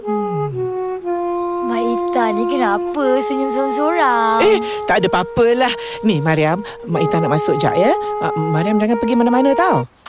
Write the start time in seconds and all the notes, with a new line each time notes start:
0.00 G#4
0.50 F#4
0.99 F4
2.97 G#4
4.93 A#4
6.89 G#4
8.87 A#4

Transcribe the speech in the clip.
Hmm. Mak Ita ni kenapa senyum sorang-sorang? Eh, tak ada apa-apalah. Ni, Mariam, Mak Ita nak masuk jap ya. Uh, Mariam jangan pergi mana-mana tau.